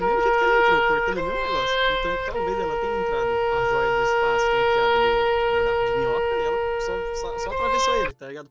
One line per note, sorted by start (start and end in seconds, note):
0.00 1.15 A#4
1.15 2.31 C5
2.34 7.50 A#4
7.50 8.08 C5